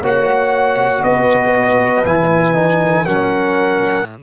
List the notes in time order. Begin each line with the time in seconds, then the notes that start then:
0.00 A#3 F#4 C#5 F#5
1.03 B3 B4 D#5
2.05 E3 E4 G#5
2.54 D#4
3.05 F#3 C#4 A#4 F#5